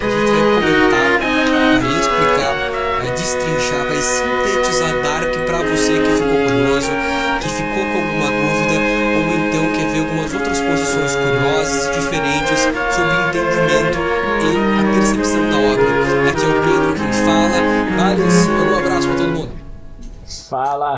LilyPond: <<
  \new Staff \with { instrumentName = "oboe" } { \time 4/4 \tempo 4 = 99 dis''2 gis''8 fis''8 e''4 | fis''8 e''8 dis''2.~ | dis''2~ dis''16 f''4 g''8.~ | g''16 gis''2.~ gis''8.~ |
gis''4 f''2. | g''4 f''4 c''4 cis''4 | dis''8 cis''8 c''4 ais'8 c''16 cis''16 ais'4 | gis'2 cis''4. b'8 | }
  \new Staff \with { instrumentName = "violin" } { \time 4/4 b'4 ais'4 dis''4 cis''4~ | cis''4 b'2.~ | b'4~ b'16 gis'2 ais'8.~ | ais'16 c''2.~ c''8.~ |
c''4 gis'2. | ais'8 c''8 cis''4 c''4 ais'4~ | ais'4 gis'2 g'4 | dis'2 gis'8 fis'8 f'4 | }
  \new Staff \with { instrumentName = "cello" } { \time 4/4 gis'4 fis'8 f'8 dis'4 gis'4 | fis'1~ | fis'4~ fis'16 dis'4 cis'4.~ cis'16~ | cis'16 dis'2.~ dis'8.~ |
dis'4 cis'2.~ | cis'8 dis'8 f'2. | dis'2 f'4 dis'8 cis'8 | c'4. ais8 gis4 cis'4 | }
  \new Staff \with { instrumentName = "cello" } { \time 4/4 gis4 dis'8 cis'8 c'4 cis'8 b8 | ais4 b2.~ | b4~ b16 c'4 cis'4 ais8.~ | ais16 gis2.~ gis8.~ |
gis4 cis'4 cis4 cis'4 | ais2 a4 ais8 gis8 | g4 gis4 cis4 dis4 | gis,4 gis8 fis8 f8 dis8 cis4 | }
>>